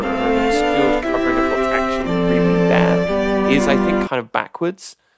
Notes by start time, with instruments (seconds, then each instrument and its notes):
0.00 cello A3, viola C4, violin A4 F5
0.51 cello B3, viola D4
1.02 cello C4, viola E4, violin G4 E5
1.53 viola C4
2.05 cello F3, violin A4 D5
3.07 cello G3, viola B3, violin G4
3.58 violin F4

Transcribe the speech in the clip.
or an obscured covering of what's actually really there is, I think, kind of backwards.